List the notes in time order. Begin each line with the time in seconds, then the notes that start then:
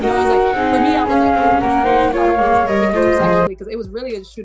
0.00 D#4 F#4 A#4 F#5
0.53 C4 D#4 G#4
1.05 C#4 F5
1.33 C4
1.59 A#3 A#4 F#5
1.83 D#4 C5
2.12 F4 C#5 F5
2.38 G#3 A#3
2.66 G3 A#4 D#5
2.92 A3 F4 C5
3.20 F3 G#4